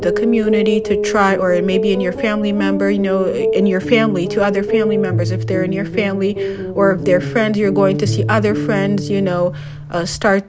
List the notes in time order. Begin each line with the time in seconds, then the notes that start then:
0.00 G#3
0.43 A3
0.82 G#3
1.28 F#3
1.47 G#3
1.71 A3
1.92 B3
2.14 C#4
2.56 D4
2.97 G3
3.38 A3
3.81 D3
4.24 G#3
4.67 A3
5.09 A2
5.50 E3
5.92 F#3
6.35 G3
6.56 F#3
6.76 E3
6.98 D3
7.19 C#3
7.64 D3
8.04 A2
8.48 D3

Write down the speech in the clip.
the community to try, or maybe in your family member, you know, in your family to other family members. If they're in your family, or if they're friends, you're going to see other friends, you know, uh, start